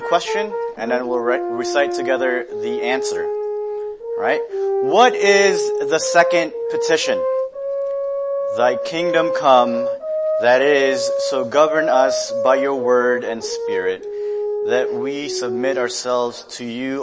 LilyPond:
\new Staff \with { instrumentName = "horn" } { \time 4/4 \tempo 4 = 120 ais'8 a'8 ais'8 ais8 f'2~ | f'4 gis'2. | ais'4 g'4 gis'2 | c''4 ais'4 c''4 cis''4~ |
cis''2 c''4 cis''4 | dis''4 cis''2 dis''4~ | dis''8 cis''4 b'4 ais'16 gis'16 ais'4 | gis'2~ gis'8 fis'4. | }